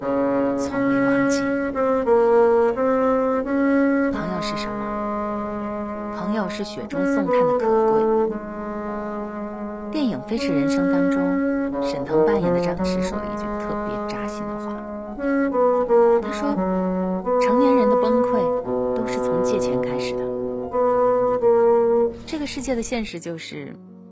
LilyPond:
\new Staff \with { instrumentName = "bassoon" } { \time 4/4 \tempo 4 = 87 cis4 cis'4. c'8 ais4 | c'4 cis'4 gis2~ | gis2 cis'8 b8 a4 | gis2. cis'4~ |
cis'4 cis8 dis8 f8 fis8 gis4~ | gis2 cis'8 b8 ais8 gis8 | fis4 b2 b,4~ | b,2 b4 ais4 | }